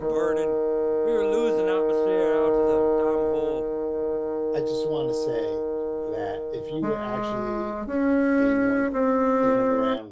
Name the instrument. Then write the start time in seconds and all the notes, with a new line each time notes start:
bassoon
0.00 D#3
6.81 G#3
7.86 C#4
8.92 C4